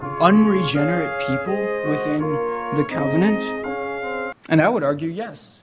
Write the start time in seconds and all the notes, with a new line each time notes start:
0.00 C#3 F4 G#4 C#5
0.73 C#4 G#4 C#5 F5
1.44 G#3 C5 D#5
1.83 F#4
2.16 A#3 F4 A#4 C#5
2.89 C4 D#4 G#4 D#5
3.63 C#4 F5
4.01 C4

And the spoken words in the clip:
unregenerate people within the covenant? And I would argue yes.